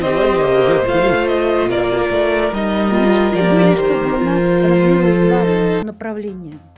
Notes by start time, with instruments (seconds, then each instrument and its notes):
0.00 cello C4, viola G4, violin C5 D#5
0.41 cello A#3
0.85 cello A3, viola F4, violin F5
1.27 violin D#5
1.68 cello A#3, violin A#4 D5
2.09 cello A3
2.52 cello G3, viola D#4, violin D#5
2.90 viola F4
3.33 cello F3, viola G4, violin D5
3.76 cello D#3, violin C5
4.17 cello F3, viola F4
5.01 violin A4
5.42 viola D#4